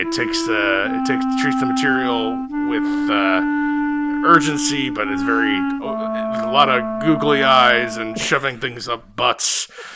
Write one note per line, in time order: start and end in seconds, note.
0.00 0.82 E4
0.82 2.48 C4
2.48 4.98 D4
5.01 5.81 C#4
5.81 8.31 A3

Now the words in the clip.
It takes the it takes treats the material with uh, urgency, but it's very a lot of googly eyes and shoving things up butts